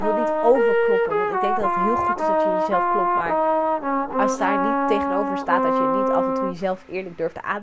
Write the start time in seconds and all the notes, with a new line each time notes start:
0.00 D#4
0.54 A#4
1.09 G#4
1.33 F#4
1.62 F4
2.17 D#4
2.70 F4
3.28 D#4
3.81 C#4
4.12 C4
4.37 C#4
5.46 C4